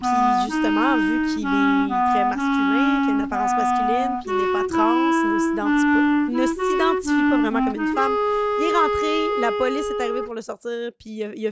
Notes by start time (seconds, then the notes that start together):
0.01 B3
0.48 D#4
1.41 C#4
1.88 B3
2.34 C#4
3.30 B3
4.24 F#4
4.69 E4
5.60 D4
6.31 E4
6.55 F#4
7.02 D4
7.49 C4
7.74 D#4
7.93 G#4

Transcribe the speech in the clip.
Puis justement, vu qu'il est très masculin, qu'il a une apparence masculine, puis il n'est pas trans, il ne s'identifie pas, il ne s'identifie pas vraiment comme une femme, il est rentré, la police est arrivée pour le sortir, puis il a, il a